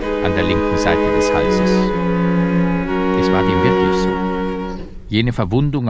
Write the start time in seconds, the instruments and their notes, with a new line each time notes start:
0.00 cello G#3, viola D#4, violin G#4 B4
1.42 cello F#3
1.91 cello F3, viola C#4
2.85 cello F#3, violin F#4 A#4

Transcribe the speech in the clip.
an der linken Seite des Halses. Es war dem wirklich so. Jene Verwundung